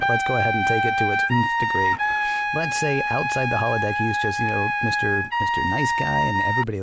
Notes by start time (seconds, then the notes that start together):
0.00 G5
1.29 A#5
1.98 G#5
5.31 A#5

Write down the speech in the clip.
But let's go ahead and take it to its nth degree. Let's say outside the holodeck, he's just you know Mister Mister Nice Guy, and everybody